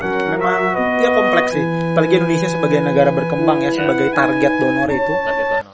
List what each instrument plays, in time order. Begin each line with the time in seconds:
0.00 tuba F#3, trombone C#4, horn A#4, trumpet F#5
0.39 trombone F#4, trumpet E5
0.73 tuba B3, horn B4, trumpet D#5
1.50 tuba E3, trombone E4, trumpet G#5
3.37 tuba E4
3.76 trumpet F#5
4.12 tuba D#4, trumpet G#5
4.87 tuba C#4, horn C#5, trumpet A5